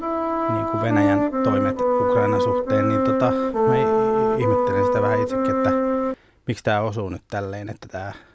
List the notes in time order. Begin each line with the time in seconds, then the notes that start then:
0.00 E4
0.88 D4
1.31 C4
1.75 B3
2.65 C4
3.53 A3
4.39 B3
5.28 C4